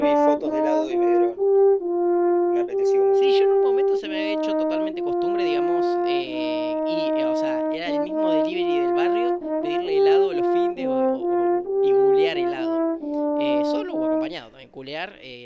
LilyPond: \new Staff \with { instrumentName = "horn" } { \time 4/4 \tempo 4 = 134 d'4 dis'4 f'4 g'4 | f'2 g'2~ | g'4 dis'2 f'4~ | f'2 dis'2~ |
dis'4. d'8 dis'4 f'4~ | f'4 dis'8 f'8 g'4 f'4 | c'4 f'4 g'4. f'8 | e'4 d'2 dis'4 | }